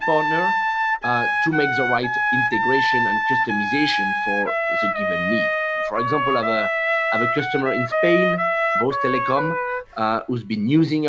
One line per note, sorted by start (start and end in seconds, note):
0.00 0.98 A5
1.01 1.50 G#5
1.51 2.00 F#5
2.02 2.51 G#5
2.51 3.48 A5
3.48 4.46 G#5
4.46 4.94 E5
4.94 5.92 D#5
5.94 6.41 C#5
6.41 7.38 E5
7.38 7.63 F#5
7.65 7.89 E5
7.90 8.37 D#5
8.37 8.86 E5
8.90 9.36 C#5
9.36 9.85 B4